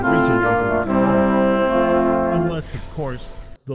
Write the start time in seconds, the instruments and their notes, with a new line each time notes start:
0.00 bassoon A2, clarinet C4, oboe F4, flute F4
0.40 bassoon A#2, clarinet A#3, flute D4
0.65 clarinet A3
0.83 bassoon C3, clarinet G3, oboe C4, flute E4
1.65 bassoon F2, clarinet A3, flute F4